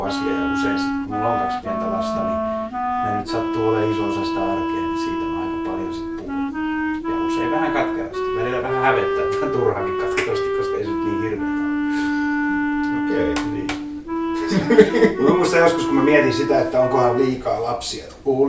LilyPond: \new Staff \with { instrumentName = "clarinet" } { \time 4/4 \tempo 4 = 111 cis'2 b4 a4~ | a4 b4 e'2~ | e'2.~ e'8 cis'8 | dis'4 e'2 fis'4 |
g'2 fis'4 g'4 | e'4 d'2.~ | d'2 e'4 d'8 e'8 | fis'4 e'2 fis'4 | }